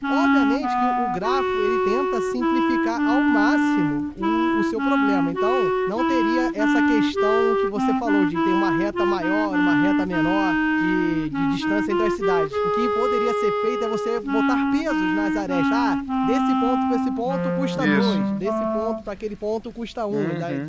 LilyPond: \new Staff \with { instrumentName = "clarinet" } { \time 4/4 \tempo 4 = 101 cis'4 b4 fis'2 | e'4 d'2 e'4 | cis'4 fis'4 e'4 d'4 | g'4 c'8 d'8 e'4 f'8 dis'8 |
d'4 dis'2 cis'8 dis'8 | f'8 g'8 gis'2. | cis'4 dis'4 cis'4 c'4~ | c'4 f4 g4 a4 | }